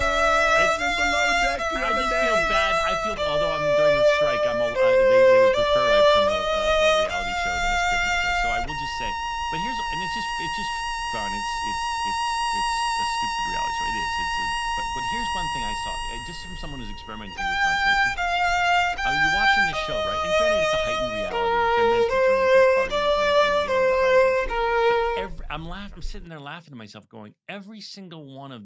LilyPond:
\new Staff \with { instrumentName = "violin" } { \time 4/4 \tempo 4 = 76 e''4 f''4 e''2 | d''2 c''4 d''4 | dis''4 f''2 ais''4~ | ais''1~ |
ais''1~ | ais''2 g''4 f''4 | g''4 dis''2 ais'4 | c''4 d''4 c''4 ais'4 | }